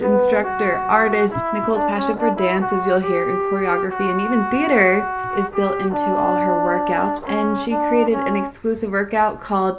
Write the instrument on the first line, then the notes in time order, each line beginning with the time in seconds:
trombone
0.00 B3
0.43 F#4
1.30 E4
1.74 D4
1.95 C#4
2.17 D4
2.36 E4
2.61 F#4
3.02 G4
3.89 F#4
5.52 G4
5.92 D4
7.26 C#4
7.69 D4
8.10 C#4